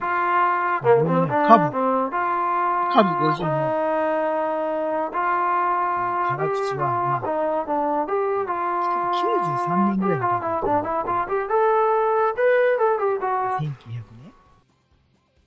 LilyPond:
\new Staff \with { instrumentName = "trombone" } { \time 4/4 \tempo 4 = 141 f'2 ais8 c'8 d'4 | c'4 f'2. | dis'1 | f'2. g'4 |
f'4 dis'4 d'4 g'4 | f'2.~ f'8 g'8 | f'8 e'8 d'8 e'8 f'8 g'8 a'4~ | a'4 b'4 a'8 g'8 fis'4 | }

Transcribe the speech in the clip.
俺もね、カブ、カブ50の、えー辛口は、まあ、多分93年ぐらいのバイクだと思うんだけど、1900ね。